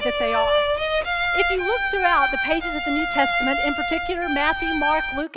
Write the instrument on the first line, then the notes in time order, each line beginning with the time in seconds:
violin
0.00 D5
0.77 D#5
1.04 F5
1.58 G5
2.60 F5
4.21 G5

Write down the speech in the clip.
that they are. If you look throughout the pages of the New Testament, in particular Matthew, Mark, Luke,